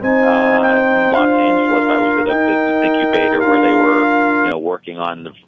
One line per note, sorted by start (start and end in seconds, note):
0.00 1.14 C4
0.00 1.14 D#4
0.00 1.68 C5
0.00 0.59 G#5
0.62 1.14 G5
1.14 2.27 D4
1.14 2.25 F4
1.14 2.27 F5
1.68 4.51 A#4
2.25 3.38 D#4
2.25 3.43 D#4
2.25 3.40 G5
3.39 4.52 D4
3.39 4.52 F4
3.39 4.52 F5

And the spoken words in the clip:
uh, in Los Angeles, I was at a business incubator where they were, you know, working on the,